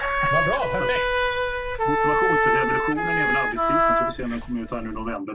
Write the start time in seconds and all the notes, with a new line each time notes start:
0.00 C#5
0.60 B4
1.78 A4
2.95 G#4
3.55 E4